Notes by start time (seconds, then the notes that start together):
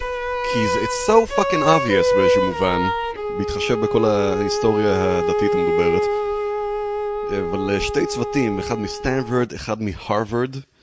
0.00 B4
1.29 C#5
1.89 B4
2.51 A#4
3.16 G#4